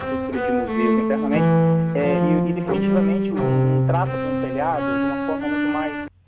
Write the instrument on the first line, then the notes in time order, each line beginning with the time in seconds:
double bass
0.00 C4
0.35 B3
0.67 A3
1.34 E3
2.01 F3
2.72 G3
3.39 C3
4.06 C4
4.74 C#4
5.40 D4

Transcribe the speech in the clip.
estrutura de museus internamente, é, e, e, definitivamente um, um, trato com o telhado de uma forma muito mais